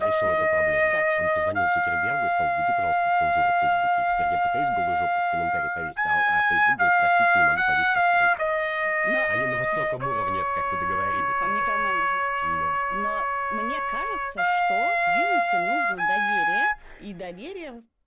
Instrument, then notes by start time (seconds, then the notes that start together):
trumpet
0.00 D#5
1.54 F5
5.96 G#5
6.78 F5
7.56 F#5
7.95 F5
8.38 D#5
10.00 C#5
14.36 F5
15.97 G#5